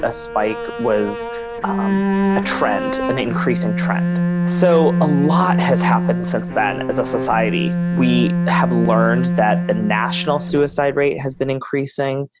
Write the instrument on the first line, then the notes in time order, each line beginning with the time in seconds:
cello
0.00 A#3
1.62 G3
2.43 C4
3.29 F3
6.49 C3
7.30 F3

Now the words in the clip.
a spike was um, a trend, an increasing trend. So, a lot has happened since then as a society. We have learned that the national suicide rate has been increasing.